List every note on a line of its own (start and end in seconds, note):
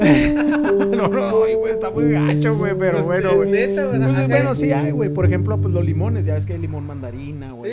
0.00 0.65 D4
0.65 1.29 G3
1.29 1.94 A3
1.95 2.57 D3
2.57 3.22 F#3
3.28 3.90 G3
3.90 4.55 C3
4.55 5.20 D3
5.20 6.50 G2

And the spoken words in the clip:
no, no, ay, güey, está muy gacho, güey, pero Pues, bueno, güey. neta, güey. Pues, bueno, sí hay, güey. Por ejemplo, pues los limones, ya ves que hay limón mandarina, güey.